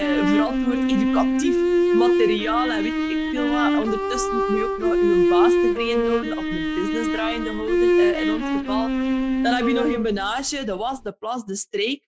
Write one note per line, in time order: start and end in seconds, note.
0.00 0.46 D4
0.46 1.42 C4
1.42 2.38 F4
2.40 3.35 D#4
3.35 3.83 D4
3.85 4.81 G4
4.81 5.76 F4
5.76 6.22 A#3
6.22 7.66 D#4
7.67 8.14 F4
8.14 8.38 D#4
8.39 8.63 C#4
8.64 9.59 C4
9.59 10.07 A#3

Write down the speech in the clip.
verantwoord educatief materiaal en weet ik veel wat. Ondertussen moet je ook nog je baas tevreden houden of een business draaiende houden, uh, in ons geval. Dan heb je nog je menage, de was, de plas, de streek.